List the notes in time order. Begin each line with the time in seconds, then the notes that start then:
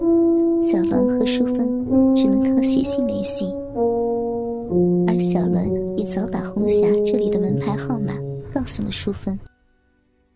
0.00 E4
0.92 B3
1.90 C4
2.82 C#4
3.75 A#3
4.70 F3
5.64 F#3
6.60 G#3
7.48 C#3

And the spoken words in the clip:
小栾和淑芬只能靠写信联系。而小伦也早把红霞这里的门牌号码告诉了淑芬。